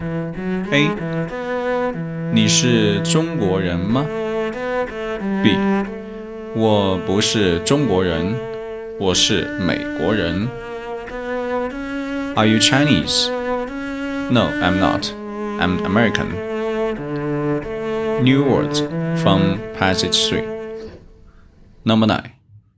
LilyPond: \new Staff \with { instrumentName = "cello" } { \time 4/4 \tempo 4 = 92 e8 fis8 gis8 e8 b4 e4~ | e2 a4 b8 a8 | g4 a2.~ | a2 d'2 |
ais4 b4 cis'4 d'4 | b4 cis'4 d'4 gis4~ | gis4 a4 d4 a4 | d4 e4 a2 | }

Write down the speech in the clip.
A 你是中国人吗？B，我不是中国人，我是美国人。Are you Chinese? No, I'm not. I'm American. New words from passage three. Number nine.